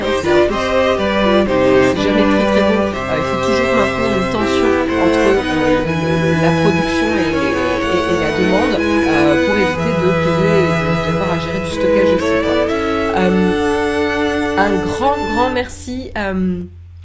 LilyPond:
<<
  \new Staff \with { instrumentName = "violin" } { \time 4/4 \tempo 4 = 123 c''8 d''8 dis''4 d''4 c''4 | d''2 e''2~ | e''2 fis''2 | gis''1 |
fis''2 gis''4 fis''4 | e''1 | b'4 cis''8 d''8 e''4 fis''4~ | fis''2. a''4 | }
  \new Staff \with { instrumentName = "violin" } { \time 4/4 g'8 b'8 c''4 b'4 g'4 | b'2 c''2~ | c''4 g'4 c''4 b'4~ | b'2. cis''4~ |
cis''4 b'2.~ | b'1~ | b'4 a'2.~ | a'1 | }
  \new Staff \with { instrumentName = "viola" } { \time 4/4 dis'8 f'8 g'4. f'8 dis'4 | d'4 g'2.~ | g'4 e'2 dis'4 | e'1~ |
e'4 dis'4 e'4. dis'8 | gis'1 | e'2. d'4~ | d'1 | }
  \new Staff \with { instrumentName = "cello" } { \time 4/4 dis'8 d'8 c'4 g4 c4 | g2 c2~ | c4 c'8 b8 a4 b4 | e2 e'8 dis'8 cis'8 b8 |
a2 gis8 a8 b4 | e1 | gis4 a8 b8 cis'4 d'4~ | d'1 | }
>>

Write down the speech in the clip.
Hein. c'est un peu ce qui c'est jamais très très bon. Euh, il faut toujours maintenir une tension entre euh, la production et, la demande pour éviter de payer et d'avoir à gérer du stockage aussi. Quoi. un grand grand merci